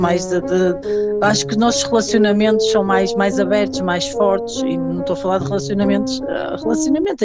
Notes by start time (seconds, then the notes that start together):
0.00 F#3
0.41 C#4
0.82 G#3
1.23 C#3
1.66 C#4
2.06 G#3
2.45 A3
2.89 A#3
3.30 C4
3.73 C#4
4.13 A#3
4.55 C4
4.97 C#4
5.39 C#3
5.81 C4
6.20 C#4
6.61 D#4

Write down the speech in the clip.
mais de, de acho que os nossos relacionamentos são mais, mais abertos, mais fortes, e não estou a falar de relacionamentos, uh, relacionamento